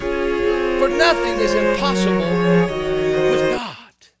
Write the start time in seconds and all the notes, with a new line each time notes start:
0.00 C#4 F4 G#4 C#5
0.44 C4
0.91 A#3 A#4
1.33 G#3 C5
1.77 F#3 A#4 C#5
2.24 F3 G#4
2.68 D#3 F#4 D#5
3.14 C5